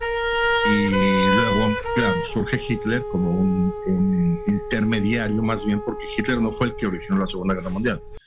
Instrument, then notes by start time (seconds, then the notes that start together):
oboe
0.00 A#4
0.91 B4
1.84 A#4
2.29 G#4